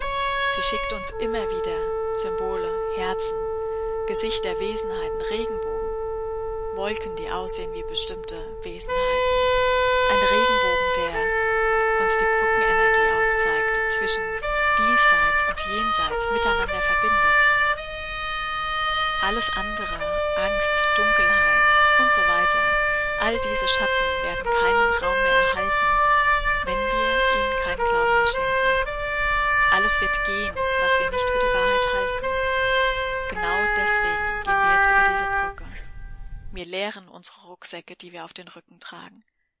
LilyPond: \new Staff \with { instrumentName = "oboe" } { \time 4/4 \tempo 4 = 54 cis''4 a'2.~ | a'1 | b'2 a'2~ | a'4 d''4 dis''8 ais'8 d''4 |
dis''2 d''2~ | d''4 c''4 ais'8 c''8 d''4 | c''4 ais'8 c''8 d''4. c''8 | b'4 c''4 gis'4 g'4 | }